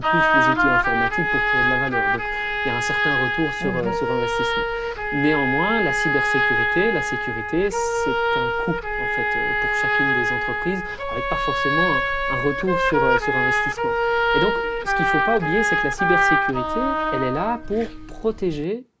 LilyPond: \new Staff \with { instrumentName = "oboe" } { \time 4/4 \tempo 4 = 109 dis'4 f'8 g'8 gis'4. g'8 | gis'2. ais'4~ | ais'4 gis'2.~ | gis'2 ais'2 |
gis'1 | cis''2. c''8 ais'8 | gis'4 ais'2 g'4 | gis'4 g'4 dis'2 | }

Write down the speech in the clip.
plus les outils informatiques pour créer de la valeur. Donc il y a un certain retour sur, euh, mhm. sur investissement. Néanmoins, la cybersécurité, la sécurité, c'est un coût en fait euh, pour chacune des entreprises, avec pas forcément un, retour sur, euh, sur investissement. Et donc ce qu'il ne faut pas oublier, c'est que la cybersécurité, elle est là pour protéger